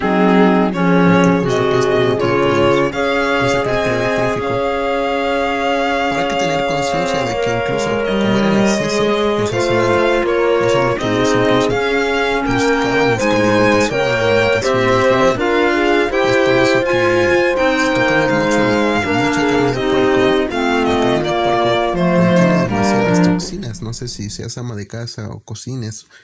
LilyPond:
<<
  \new Staff \with { instrumentName = "violin" } { \time 4/4 \tempo 4 = 82 gis'4 cis''4 dis''4 cis''4 | f''4 gis''4 f''2~ | f''2. dis''4~ | dis''4 f''4 cis''4 dis''4 |
f''4 g''4 gis''4 g''4 | e''4 f''4 g''4 gis''4 | g''4 f''2 dis''4 | f''8 dis''8 d''4 c''4 ais'4 | }
  \new Staff \with { instrumentName = "horn" } { \time 4/4 dis'4 gis'2. | cis''4 dis''4 cis''2~ | cis''1~ | cis''4 c''4 ais'4 gis'4~ |
gis'4 ais'4 c''4 cis''4 | c''4 ais'8 gis'8 c''2~ | c''2 ais'8 gis'8 g'4 | f'2~ f'8 dis'8 d'4 | }
  \new Staff \with { instrumentName = "clarinet" } { \time 4/4 c'4 cis'4 fis'4 f'4 | gis'1~ | gis'2 ais'2 | gis'4 f'2 dis'4 |
cis'2 dis'4 ais'4 | g'4 f'4 g'4 f'4 | dis'2 d'4 dis'4 | c'4 ais4 a4 ais8 d'8 | }
  \new Staff \with { instrumentName = "cello" } { \time 4/4 fis4 f4 c4 cis4 | cis'4 c'4 cis'2~ | cis'4. c'8 ais8 gis8 g4 | gis4 a4 ais4 c'4 |
cis'4 ais4 gis4 ais4 | c'4 d'4 e'4 f'4 | c'8 ais8 gis4 ais4 c'4 | a4 ais4 f4 g8 f8 | }
>>